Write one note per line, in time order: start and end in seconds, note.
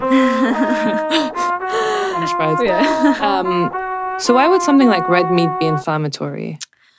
0.00 0.50 C4
0.54 1.33 D#4
1.34 1.60 F4
1.60 2.12 F#4
2.12 2.65 F4
2.67 3.18 D#4
3.18 3.44 C#4
3.44 3.70 F4
3.72 4.25 F#4
4.26 4.79 F4
4.79 5.84 F#4